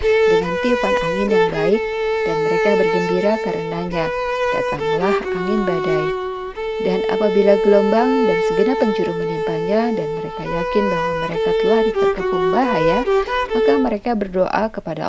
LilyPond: \new Staff \with { instrumentName = "violin" } { \time 4/4 \tempo 4 = 138 a'4 b'2 a'8 gis'8 | a'1~ | a'4 b'2 a'8 g'8 | fis'2. a'4~ |
a'1~ | a'1 | b'2 a'4. g'8 | fis'4 b'4 g'8 b'8 a'4 | }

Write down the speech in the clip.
dengan tiupan angin yang baik dan mereka bergembira karenanya. Datanglah angin badai. Dan apabila gelombang dan segenap penjuru menimpanya dan mereka yakin bahwa mereka telah diterkepung bahaya, maka mereka berdoa kepada